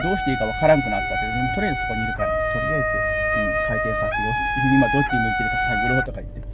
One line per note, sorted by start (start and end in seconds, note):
0.00 2.18 F#5
2.18 4.11 D#5
4.11 5.08 G#5
5.09 6.05 F#5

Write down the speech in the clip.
どうしていいか分からんくなったってとりあえずそこにいるから。とりあえず、うん、回転させようって今どっち向いてるか探ろうとか言って。